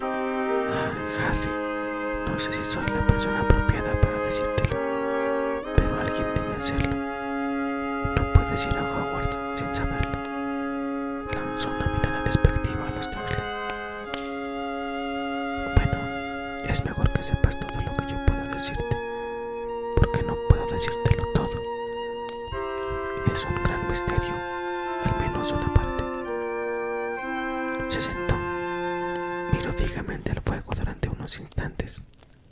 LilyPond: <<
  \new Staff \with { instrumentName = "violin" } { \time 4/4 \tempo 4 = 64 g'4 c''2 ais'4 | c''4 cis''4 dis''4 f''4~ | f''1 | gis''4. fis''4. f''4~ |
f''2 gis''2~ | gis''4 ais''2.~ | ais''4 a''2. | g''2 a''2 | }
  \new Staff \with { instrumentName = "trumpet" } { \time 4/4 dis'4 gis'2 ais'4 | gis'4 g'4 gis'2~ | gis'1~ | gis'2 c''4 cis''4~ |
cis''1~ | cis''1 | c''2. d''4~ | d''4 c''2. | }
  \new Staff \with { instrumentName = "clarinet" } { \time 4/4 c'4 dis'2.~ | dis'4 cis'4 dis'4 cis'4~ | cis'1 | dis'2 gis'2~ |
gis'2 f'2~ | f'1 | g'4 f'2.~ | f'4 e'4 f'2 | }
  \new Staff \with { instrumentName = "bassoon" } { \time 4/4 c'8 ais8 gis2 g4 | gis4 ais4 c'4 cis'4~ | cis'4 cis2 cis'4 | c'2 gis4 cis'4~ |
cis'2 cis4 cis'4 | ais1 | e'4 f'4. e'8 d'8 c'8 | ais4 c'4 f2 | }
>>